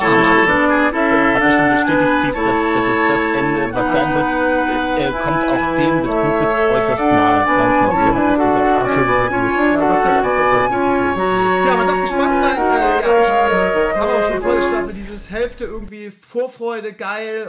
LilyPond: <<
  \new Staff \with { instrumentName = "flute" } { \time 4/4 \tempo 4 = 129 cis''4 d''4 e''4 fis''4 | gis''4 a''2. | fis''2. gis''4~ | gis''4 e''2 fis''4 |
gis''4 a''8 gis''8 fis''4 gis''4~ | gis''4 fis''4 gis''2 | ais''2 gis''4 fis''4 | f''4 dis''2 cis''4 | }
  \new Staff \with { instrumentName = "oboe" } { \time 4/4 a'4. gis'8 a'2 | b'4 cis''2. | b'1~ | b'4 cis''2 d''4~ |
d''4 cis''8 b'8 a'4 d''4 | cis''4 a'4 d''4 cis''4~ | cis''2~ cis''8 b'8 ais'8 c''8 | cis''2 c''4 gis'4 | }
  \new Staff \with { instrumentName = "clarinet" } { \time 4/4 e'4 d'4 e'4 d'4~ | d'4 e'2. | dis'2. e'4~ | e'2 a'2 |
d'4 e'4 fis'2 | f'4 fis'2 f'4 | fis'2 f'4 fis'8 gis'8 | ais'2 gis'8. fis'16 f'4 | }
  \new Staff \with { instrumentName = "bassoon" } { \time 4/4 a4 b4 cis'4 d'4 | b4 a2. | b2. e'4 | e4 a2 d'4 |
b4 cis'8 d'4. cis'8 b8 | cis'8 d'4 cis'8 b4 cis'4 | fis2 cis'4 dis'4 | ais8 gis8 fis8 dis8 gis4 cis4 | }
>>